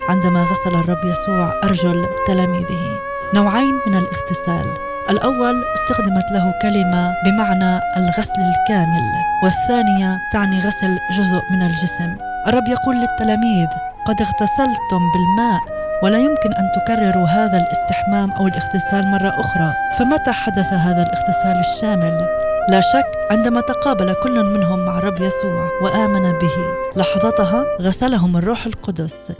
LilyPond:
\new Staff \with { instrumentName = "flute" } { \time 4/4 \tempo 4 = 69 c''4 dis''4 c''4 cis''4~ | cis''2 dis''4 f''4~ | f''4. fis''8 gis''4 fis''8 gis''8~ | gis''2 fis''2 |
gis''4 ais''4 dis''4 f''4~ | f''4 g''2. | f''4 dis''4 f''8 dis''8 d''4~ | d''4 c''2 d''4 | }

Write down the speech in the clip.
عندما غسل الرب يسوع أرجل تلاميذه. نوعين من الاغتسال. الأول استخدمت له كلمة بمعنى الغسل الكامل والثانية تعني غسل جزء من الجسم. الرب يقول للتلاميذ قد اغتسلتم بالماء ولا يمكن أن تكرروا هذا الاستحمام أو الاغتسال مرة أخرى. فمتى حدث هذا الاغتسال الشامل؟ لا شك عندما تقابل كل منهم مع الرب يسوع وآمن به لحظتها غسلهم الروح القدس